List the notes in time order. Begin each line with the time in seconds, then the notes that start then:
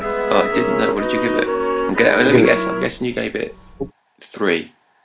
0.00 G#3 B3 G#4 E5
0.50 A#3 C#4
0.96 B3 D#4 F#4 D#5
1.44 A#3 C#4 C#5
1.93 G#3 D#4 G#4 B4
2.39 F#3 E4 A#4 C#5